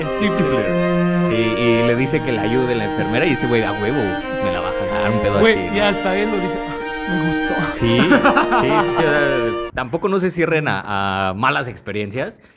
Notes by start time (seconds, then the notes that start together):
0.00 C4 G4 C5 D#5
0.64 F3 F4
1.31 A#3 A#4 D5
1.95 D#3 D#4 G5
3.25 D#4
3.90 D4
4.21 C4 C5
4.55 A#3
4.87 G#3 F5
5.48 A#3 D4 A#4
6.79 D#4 G5
7.43 D4
7.77 C4 C5 A#5
8.09 A#3 F4 D5
8.38 D#5
8.76 D5